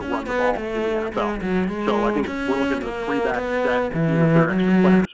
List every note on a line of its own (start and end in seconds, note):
0.00 0.26 C#4
0.26 0.54 B3
0.56 1.12 A3
1.12 1.40 G#3
1.41 1.68 F#3
1.68 2.24 G#3
2.27 2.81 C#4
2.81 3.34 A#3
3.34 3.90 B3
3.93 4.48 E3
4.48 5.04 F#3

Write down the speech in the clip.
run the ball in the NFL. Yeah. So I think we're looking at a three back set. Even if there are extra players